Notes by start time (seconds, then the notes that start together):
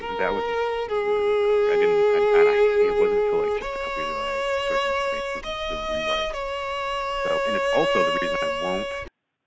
0.00 A#4
0.88 G#4
3.61 C#5
5.43 D#5
6.33 C#5